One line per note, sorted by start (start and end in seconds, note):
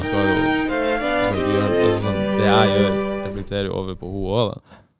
0.00 0.67 D#4
0.00 1.01 D#4
0.00 0.67 A#4
0.00 0.69 G5
0.67 1.01 A3
0.67 0.99 C5
0.67 1.33 F5
0.99 1.34 B3
0.99 1.33 D4
0.99 1.32 D5
1.33 2.01 C4
1.33 1.66 D#4
1.33 1.67 G4
1.33 2.00 D#5
1.67 2.01 F4
1.67 2.00 A4
2.00 3.35 G3
2.00 3.35 G4
2.00 3.33 B4
2.00 3.36 D5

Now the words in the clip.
Du skal jo du skal jo ikke gjøre altså sånn, Det jeg gjør, reflekterer jo over på hun òg, da.